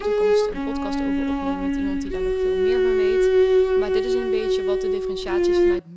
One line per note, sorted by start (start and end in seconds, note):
0.00 0.51 G#4
0.54 2.10 C#4
2.10 5.26 F#4
5.27 5.79 F4